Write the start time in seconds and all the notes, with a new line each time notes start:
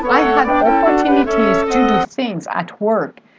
0.00 B3 A4 C#5 F#5
0.23 A3
0.43 B3 D4 D5 G5
0.63 C#4 E4 A4
0.83 D4 F#4 F#5
1.06 G4 B4
1.24 C#4 A4 C#5 E5
1.66 C4 D#5 F#5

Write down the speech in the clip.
I had opportunities to do things at work